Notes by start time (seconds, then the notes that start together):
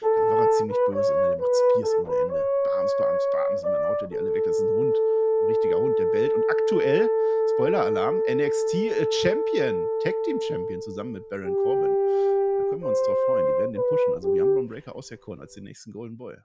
0.01 A4
0.69 B4
0.92 C#5
1.38 B4
1.82 A4
2.07 B4
2.29 C#5
3.63 D5
4.11 A4
11.42 G4
12.81 C5
13.74 B4
14.22 G4